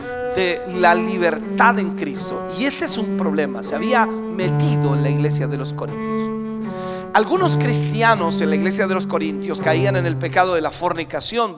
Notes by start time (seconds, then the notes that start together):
0.00 B3
0.72 A3
1.43 G3
2.19 F#3
2.91 G3
3.70 A3
4.42 D3
5.91 A3
6.65 F#3
7.39 D3
8.14 G3
9.61 C3